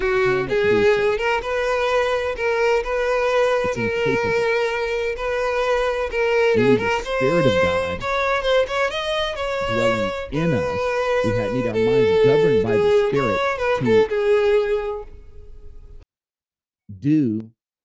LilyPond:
\new Staff \with { instrumentName = "violin" } { \time 4/4 \tempo 4 = 128 fis'4 gis'4. ais'8 b'4~ | b'4 ais'4 b'2 | ais'2. b'4~ | b'4 ais'4 gis'8 ais'8 c''4~ |
c''4 cis''4 c''8 cis''8 dis''4 | cis''2 b'2~ | b'4 a'2 gis'4 | cis''4 b'8 a'8 gis'2 | }